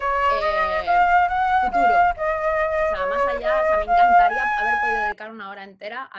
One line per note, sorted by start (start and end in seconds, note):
0.00 0.40 C#5
0.40 0.83 D#5
0.86 1.28 F5
1.28 1.71 F#5
1.71 2.14 F5
2.16 2.96 D#5
2.96 3.39 C#5
3.42 3.85 D#5
3.86 4.28 F5
4.28 5.12 G#5